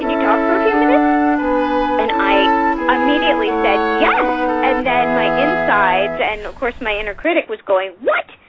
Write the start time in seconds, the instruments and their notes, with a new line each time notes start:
0.00 bassoon C#4, clarinet E4, oboe A4, flute E5
0.67 clarinet D4, bassoon D4, flute F#5
1.37 bassoon B3, oboe B4, flute G#5
2.06 bassoon C#4, clarinet E4, oboe A4, flute A5
2.76 bassoon B3, oboe G#4, flute G#5
3.44 bassoon A3, oboe C#5, flute F#5
4.13 bassoon B3, clarinet D#4, oboe B4
4.47 oboe A4
4.83 bassoon E3, clarinet B3, oboe G#4, flute E5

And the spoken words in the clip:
Can you talk for a few minutes? And I immediately said, Yes. And then my insides and, of course, my inner critic was going, What?